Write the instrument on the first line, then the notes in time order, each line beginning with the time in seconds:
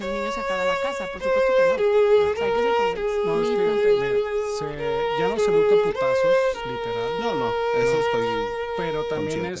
violin
0.00 C#5
1.20 C5
1.77 G#4
2.36 A#4
2.95 G#4
4.78 A#4
5.36 G#4
5.95 C5
6.53 A#4